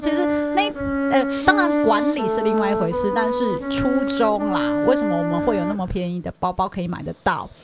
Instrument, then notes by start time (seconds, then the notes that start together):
bassoon
0.01 D4
0.74 C#4
1.43 D4
2.16 A3
2.89 B3
3.59 C#4
4.37 D4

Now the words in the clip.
其实那呃，当然管理是另外一回事，但是初衷啦，为什么我们会有那么便宜的包包可以买得到？